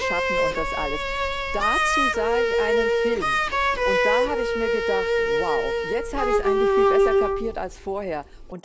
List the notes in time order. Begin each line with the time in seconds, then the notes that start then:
0.00 C5
0.54 C#5
1.61 D#5
2.13 A#4
3.21 D#5
3.51 C#5
3.76 B4
4.27 A#4
6.17 G#4
6.43 G4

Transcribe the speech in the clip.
Schatten und das alles. Dazu sah ich einen Film und da habe ich mir gedacht, wow, jetzt habe ich es eigentlich viel besser kapiert als vorher. Und